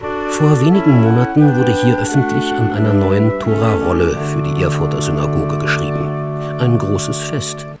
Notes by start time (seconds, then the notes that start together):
0.00 D4 F#4 A4 D5
0.70 C#4 E4 E5
1.03 F#5
1.35 B3 D4 B4 G5
2.06 A3 F#4 F#5
2.74 G3 B4 E5
3.43 A3 C#4 A4
3.79 D5
4.14 D3 A3 F#4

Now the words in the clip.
Vor wenigen Monaten wurde hier öffentlich an einer neuen Tora-Rolle für die Erfurter Synagoge geschrieben. Ein großes Fest.